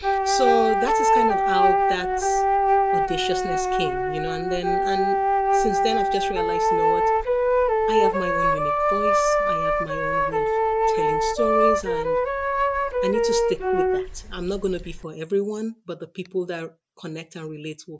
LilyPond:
\new Staff \with { instrumentName = "flute" } { \time 4/4 \tempo 4 = 137 g'2 a'4 g'4~ | g'8 fis'8 g'2 fis'4~ | fis'2~ fis'8 g'4.~ | g'2~ g'8 a'4.~ |
a'8 b'4 a'4 cis''4 d''8~ | d''2~ d''8 cis''4 a'8~ | a'2 d''4 ais'8 b'8 | cis''4. b'8 ais'4 fis'4 | }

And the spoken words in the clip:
So that is kind of how that audaciousness came, you know, and then and since then I've just realized, you know what, I have my own unique voice, I have my own way of telling stories and I need to stick with that. I'm not going to be for everyone, but the people that connect and relate will